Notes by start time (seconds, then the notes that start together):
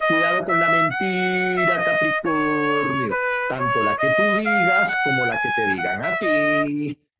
0.00 D#5
0.47 E5
0.90 F#5
1.57 E5
1.78 D#5
2.24 C#5
3.10 B4
3.58 C#5
3.98 D#5
4.44 F5
4.88 F#5
5.31 G#5
5.77 F#5
6.02 E5
6.22 D#5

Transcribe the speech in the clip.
Cuidado con la mentira, Capricornio, tanto la que tú digas como la que te digan a ti.